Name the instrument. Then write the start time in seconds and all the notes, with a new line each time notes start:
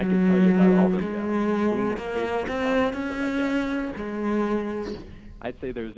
cello
0.00 F#3
1.00 G#3
1.97 A#3
2.47 C4
2.93 C#4
3.95 G#3